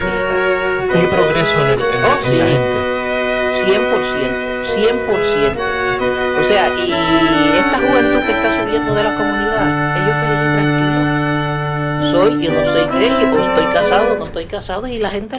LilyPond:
<<
  \new Staff \with { instrumentName = "violin" } { \time 4/4 \tempo 4 = 135 cis''2 dis''4 e''4 | fis''4 dis''2.~ | dis''2.~ dis''8 e''8~ | e''8 fis''4 dis''2 e''8~ |
e''8 fis''4 g''2 fis''8~ | fis''1~ | fis''1 | d''4 e''4 d''2 | }
  \new Staff \with { instrumentName = "trumpet" } { \time 4/4 ais'2 b'2 | cis''4 b'2.~ | b'1~ | b'8 cis''4 b'2 a'8~ |
a'4. g'4 a'4.~ | a'1~ | a'1 | g'8 f'8 e'4 a'4 b'4 | }
  \new Staff \with { instrumentName = "cello" } { \time 4/4 fis'2. gis'4 | fis'1~ | fis'2.~ fis'8 gis'8~ | gis'8 fis'2. e'8~ |
e'8 d'8 cis'8 d'4 e'4 d'8~ | d'1~ | d'1~ | d'4 c'2 b4 | }
  \new Staff \with { instrumentName = "tuba" } { \time 4/4 fis2 b8 ais8 gis4 | ais4 b2.~ | b2~ b8 ais4 gis8~ | gis8 ais4 b2 cis'8~ |
cis'8 d'4 b4 cis'4 d'8~ | d'4. d2~ d8~ | d2. d'4 | b4 c'4 fis4 gis4 | }
>>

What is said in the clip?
tierra. ¿Qué progreso en, el, en, oh, la gente? 100%, 100%. O sea, y esta juventud que está subiendo de la comunidad, ellos feliz y tranquilos. Soy, yo no soy gay, o estoy casado, o no estoy casado, y la gente